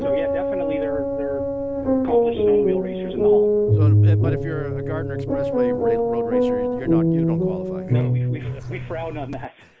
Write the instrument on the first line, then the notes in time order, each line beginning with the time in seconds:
tuba
0.00 C#4
1.85 C4
2.09 A#3
2.37 G#3
2.62 F#3
3.17 G#3
3.67 G#2
4.22 C#3
5.29 C#4
5.52 B3
5.80 A#3
6.30 B3
6.86 E3
7.38 F#3
7.89 B2